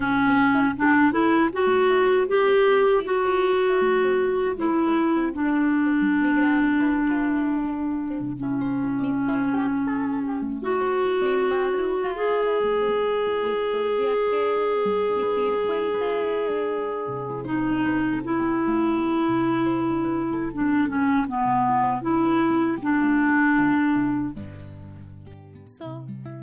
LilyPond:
\new Staff \with { instrumentName = "clarinet" } { \time 4/4 \tempo 4 = 79 cis'4 d'8 e'8 fis'4 g'4 | fis'2 e'4 d'4~ | d'2. cis'4~ | cis'2 fis'2 |
gis'1~ | gis'2. dis'4 | e'2. d'8 cis'8 | b4 e'4 d'2 | }